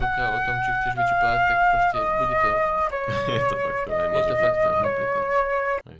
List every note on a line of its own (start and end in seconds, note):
0.00 0.95 F#5
0.95 1.92 F5
1.93 2.89 D#5
2.90 3.87 C#5
3.88 4.83 D#5
4.83 5.80 C#5